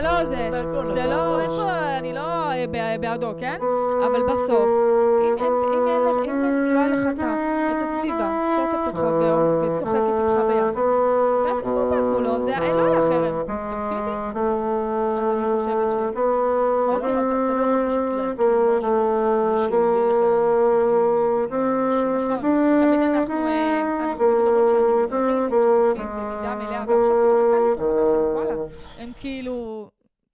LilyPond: \new Staff \with { instrumentName = "bassoon" } { \time 4/4 \tempo 4 = 67 e1 | b4 ais4 b4 cis'4 | dis'4 e'4 e4 a4 | b4 b,4 e4 gis4 |
a2 b4 c'4~ | c'8 ais8 a4 ais2 | c'4 d'4 dis'4 ais4 | c'8 ais8 gis4 ais4 dis4 | }